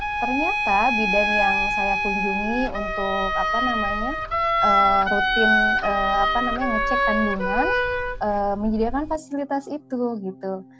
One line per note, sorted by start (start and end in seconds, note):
0.00 2.69 G#5
2.74 4.28 D#5
4.30 5.05 E5
5.05 5.82 F#5
5.82 6.59 D#5
6.59 7.36 C#5
7.38 8.15 B4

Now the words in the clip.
Ternyata bidan yang saya kunjungi untuk apa namanya uh, rutin uh, apa namanya ngecek kandungan uh, menyediakan fasilitas itu gitu